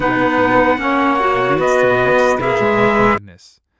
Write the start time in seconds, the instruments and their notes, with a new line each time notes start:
0.00 cello B3, clarinet D#4, saxophone B4, trumpet F#5
0.77 cello A#3, clarinet C#4, saxophone C#5
1.19 clarinet F#4
1.58 cello B3, saxophone B4, trumpet D#5
2.39 cello A#3, clarinet G#4, trumpet E5
2.59 cello G#3